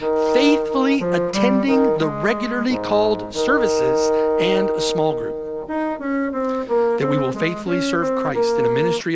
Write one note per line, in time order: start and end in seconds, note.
0.00 0.97 D#3
0.99 1.32 F3
1.32 1.66 G3
1.66 1.99 D#3
1.99 2.66 G#3
2.68 3.33 G#2
3.33 5.66 D#3
5.67 5.99 D#4
5.99 6.32 C#4
6.32 6.65 C4
6.68 7.00 A#3
7.00 7.33 C4
7.33 7.65 G#3
7.65 7.98 C#4
7.99 8.32 C4
8.33 9.00 A#3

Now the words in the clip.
faithfully attending the regularly called services and a small group that we will faithfully serve Christ in a ministry